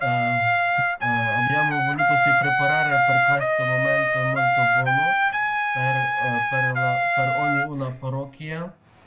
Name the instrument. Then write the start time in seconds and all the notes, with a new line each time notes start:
trumpet
0.00 F5
1.00 G#5
1.71 F#5
1.97 F5
2.43 F#5
2.90 F5
3.39 D#5
4.35 F5
4.85 G5
5.32 G#5
6.74 F5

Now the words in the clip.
eh, abbiamo voluto si preparare per questo momento molto buono per, eh, per, la- per ogni una parrocchia,